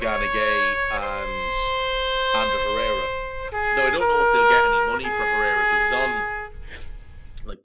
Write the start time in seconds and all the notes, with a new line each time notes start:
0.00 C#5
1.01 C5
3.52 G#4
4.00 A#4
5.03 G#4